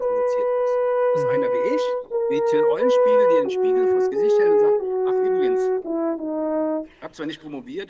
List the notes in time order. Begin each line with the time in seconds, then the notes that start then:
0.00 B4
2.10 A#4
2.78 B4
3.44 F#4
4.12 G#4
4.79 F#4
5.84 E4
6.17 D#4